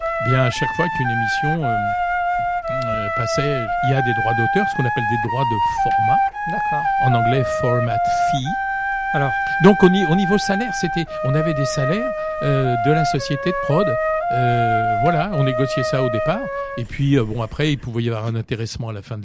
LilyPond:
\new Staff \with { instrumentName = "flute" } { \time 4/4 \tempo 4 = 114 e''4 a''4 g''4 f''4~ | f''4 e''2 f''8 g''8~ | g''4 gis''4 ais''4 g''4 | gis''4 g''8 f''8 dis''4 f''4 |
g''1~ | g''4 dis''2. | f''4 cis''4 dis''4 f''4~ | f''4 dis''2 cis''4 | }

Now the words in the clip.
bien à chaque fois qu'une émission passait, il y a des droits d'auteur, ce qu'on appelle des droits de format. D'accord. En anglais, format fee. Alors, Donc au, ni- au niveau salaire, c'était, on avait des salaires euh, de la société de prod. Euh, voilà, on négociait ça au départ. Et puis euh, bon, après, il pouvait y avoir un intéressement à la fin de